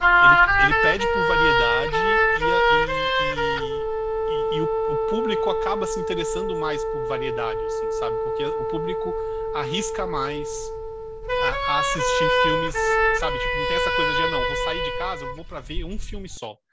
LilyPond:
\new Staff \with { instrumentName = "oboe" } { \time 4/4 \tempo 4 = 125 f'4 g'8 a'8 ais'2 | a'4 ais'4 c''4 ais'8 a'8~ | a'1~ | a'1~ |
a'1~ | a'2.~ a'8 b'8 | cis''4 b'4. a'4 b'8~ | b'1 | }